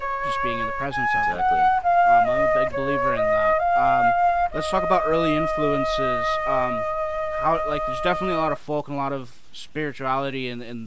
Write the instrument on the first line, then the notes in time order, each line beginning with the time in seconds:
flute
0.00 C#5
0.89 G#5
1.36 F#5
1.82 F5
2.24 D#5
2.71 C#5
3.16 D#5
3.59 F5
4.51 D#5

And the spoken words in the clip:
Just being in the presence of Exactly. it. Um, I'm a big believer in that. Um, let's talk about early influences. Um, how like there's definitely a lot of folk and a lot of spirituality in in